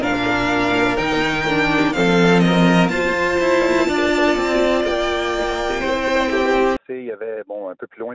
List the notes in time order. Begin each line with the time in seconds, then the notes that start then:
0.00 A#2 D4 A#4 F5
0.97 D#3 D#4 G5
1.48 D4
1.92 F3 C4 A4 F5
2.39 A#4 D#5
2.89 F4 C5 A5
3.40 E4
3.87 D4 D5
4.36 C4
4.84 A#3 G5
5.80 C4 E4 C5
6.30 G4